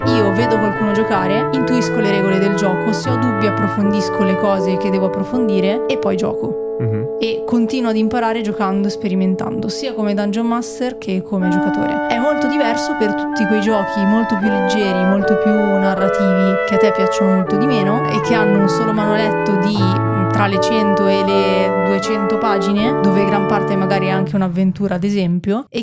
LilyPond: <<
  \new Staff \with { instrumentName = "trumpet" } { \time 4/4 \tempo 4 = 79 a'2 b'2 | a'4 d''4 e''2~ | e''1~ | e''2. fis''4~ |
fis''4. g''8 a''4 g''4 | fis''4 e''2 d''8 cis''8 | b'8 a'8 b'4 a'4 d''4 | e''2 d''2 | }
  \new Staff \with { instrumentName = "horn" } { \time 4/4 e'4 a'2 gis'4 | e'4 a'4 b'4 a'4~ | a'1~ | a'1~ |
a'2. b'8 cis''8 | d''2 cis''4 a'4~ | a'4 gis'4 e'4 a'4 | b'4 a'8 g'8 fis'2 | }
  \new Staff \with { instrumentName = "trombone" } { \time 4/4 cis'8 d'8 e'4. b8 e'8 d'8 | cis'4 d'2. | cis'1~ | cis'2. d'4~ |
d'2 e'4 d'8 e'8 | fis'8 d'8 b'4 a'4 fis'4 | b8 cis'8 d'4 cis'4 d'4~ | d'4 cis'4 a2 | }
  \new Staff \with { instrumentName = "tuba" } { \time 4/4 a,8 b,8 cis8 d8 e2 | a,4 fis4 g4 a4~ | a1~ | a2. d'4~ |
d'2 cis'4 b4 | a4 gis4 a4 d4 | e2 a,4 fis4 | g4 a4 d2 | }
>>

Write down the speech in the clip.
Io vedo qualcuno giocare, intuisco le regole del gioco, se ho dubbi approfondisco le cose che devo approfondire e poi gioco Mhm. e continuo ad imparare giocando e sperimentando, sia come Dungeon Master che come giocatore. È molto diverso per tutti quei giochi molto più leggeri, molto più narrativi, che a te piacciono molto di meno e che hanno un solo manualetto di mh, tra le 100 e le 200 pagine, dove gran parte magari è anche un'avventura, ad esempio, e